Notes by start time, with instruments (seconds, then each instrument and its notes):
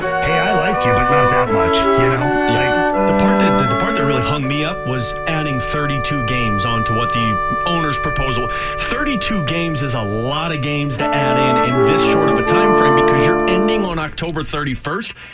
0.00 cello A#3, trombone F#4, saxophone C#5, oboe F#5
0.72 cello B3, saxophone B4, oboe D5
1.45 cello C#4, trombone E4, saxophone A4, oboe E5
1.81 saxophone G4
2.18 trombone D4, cello D4, saxophone F#4, oboe F#5
2.92 cello G3, saxophone B4, oboe E5
3.65 cello A3, trombone C#4, saxophone A4
4.37 cello D3, trombone F#4, oboe D5
10.98 cello A3, trombone D4, oboe E5
11.68 cello A2, trombone C#4, saxophone G4
12.06 oboe D5
12.42 cello D3, trombone A3, saxophone F4